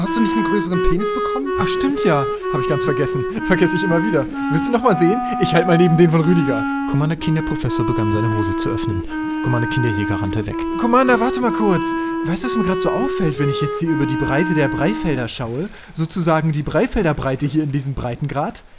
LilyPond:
\new Staff \with { instrumentName = "clarinet" } { \time 4/4 \tempo 4 = 126 e'4. fis'8 gis'4 fis'4 | gis'4 fis'2 dis'4~ | dis'4 cis'4 b2~ | b4 cis'2 dis'4 |
e'2. dis'4~ | dis'2 e'4 fis'4 | e'2 fis'2 | gis'4 dis'2. | }